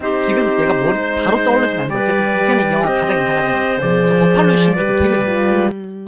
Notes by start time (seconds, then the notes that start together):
0.00 C4 D#4 G4 C5
0.93 G#3 C5
1.88 G3 G4 B4 D5
2.85 C4 C5 D#5
3.79 F3 G#4 D5
4.75 G3 G4 B4
5.26 F4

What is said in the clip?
지금 내가 머리 바로 떠오르진 않는데 어쨌든 이제는 이 영화가 가장 이상하진 않고 음. 전 버팔로의 쉼녀도 되게 이상했어요. 음.